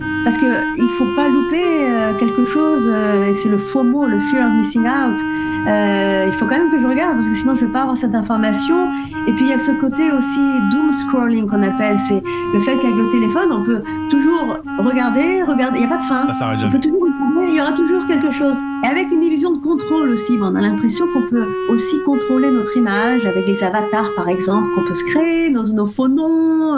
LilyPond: \new Staff \with { instrumentName = "clarinet" } { \time 4/4 \tempo 4 = 76 dis'4 f'4 g'2~ | g'4 d'4 dis'2~ | dis'2~ dis'8 cis'4 dis'8~ | dis'8 cis'2 c'4 f'8~ |
f'4. dis'4 cis'4 c'8~ | c'4. cis'2~ cis'8~ | cis'4 gis'4 dis'8 f'8 fis'4 | gis'4 ais'4 gis'8. fis'16 f'4 | }